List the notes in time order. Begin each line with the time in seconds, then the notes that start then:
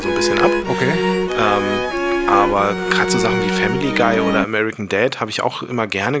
0.00 G#3 F4 B4 G#5
0.62 F#3 F#4 A#4 A#5
1.26 B3 D#5 G#5
1.90 C#4 F4 C#5
2.26 B4
2.54 F#3 F#4 A#4 F#5
3.82 G3 D#4 D#5
4.14 C#4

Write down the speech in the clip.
so ein bisschen ab. Okay. Ähm, aber gerade so Sachen wie Family Guy oder American Dad habe ich auch immer gerne